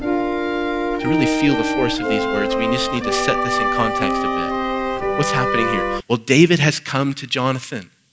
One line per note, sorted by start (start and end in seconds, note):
0.00 1.00 D4
0.00 1.00 F4
0.00 2.00 A#4
0.00 0.98 F5
0.98 1.48 D#4
0.98 2.01 D#4
0.98 1.97 G5
1.48 1.97 D4
1.97 2.99 A3
1.97 3.01 C4
1.97 3.00 C5
1.97 2.47 F5
2.49 2.99 D#5
2.99 3.98 B3
2.99 5.50 G4
2.99 4.00 D5
2.99 4.50 D5
3.98 4.98 C4
3.98 5.00 D#5
4.50 5.00 C5
5.00 6.00 G3
5.00 6.00 B4
5.00 6.00 D5
5.50 6.00 F4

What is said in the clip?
to really feel the force of these words, we just need to set this in context a bit. What's happening here? Well, David has come to Jonathan.